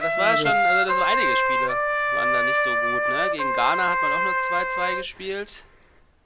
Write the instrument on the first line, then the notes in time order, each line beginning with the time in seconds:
trumpet
0.00 E5
0.44 F5
0.88 C5
1.68 D5
3.38 C5